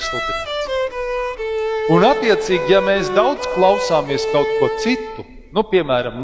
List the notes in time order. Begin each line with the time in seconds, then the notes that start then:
0.00 E5
0.46 D5
0.67 C5
0.91 B4
1.37 A4
2.49 B4
2.94 F#4
3.36 B4
4.06 A4